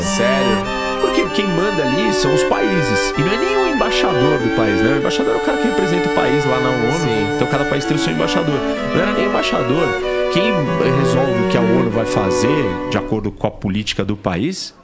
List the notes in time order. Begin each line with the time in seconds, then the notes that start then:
0.00 G3 G4 D5 A#5
0.63 C4 D#5 A5
0.99 A#5
1.12 C6
1.25 D4 D5 A5
1.91 F#4
2.22 C5
2.50 G4 B4 G5
3.13 C4 E5 A5
3.77 B3 F#4 D5
4.08 G5
4.38 C#4 E4 A4
5.00 D4 F#5
6.29 D3
7.50 D4
7.82 C#4 E4
8.14 B3 D4 D5
8.45 A3 C#4
8.76 G#3 B3 E5
9.37 A#3 F#4 C#5
9.73 F#5
10.01 B3 B4 D5
10.65 E3 G4 C#5
11.25 F#3 F#4 A#4
11.57 E4
11.89 B2 D4 F#4 B4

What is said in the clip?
Sério? Porque quem manda ali são os países. E não é nem o embaixador do país, né? O embaixador é o cara que representa o país lá na ONU. Sim. Então cada país tem o seu embaixador. Não era nem o embaixador. Quem resolve o que a ONU vai fazer, de acordo com a política do país,